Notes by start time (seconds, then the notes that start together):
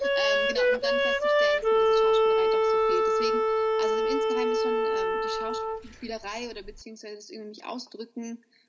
0.00 C#5
0.55 B4
0.82 C#5
1.20 D5
1.61 A4